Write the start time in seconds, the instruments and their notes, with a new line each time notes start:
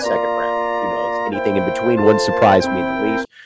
0.00 tuba A#3, trombone F4, horn D5, trumpet A#5
1.31 trombone E4, horn C5, trumpet G5
1.95 tuba A3, trombone F4, trumpet A5
2.29 tuba A#3
2.60 tuba C4, trombone E4, trumpet G5
2.94 horn A#4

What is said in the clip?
second round. Who knows? Anything in between wouldn't surprise me in the least.